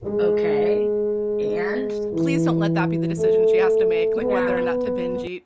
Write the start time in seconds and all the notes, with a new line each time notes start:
0.04 G#3
2.11 E3
3.16 A3
4.21 B3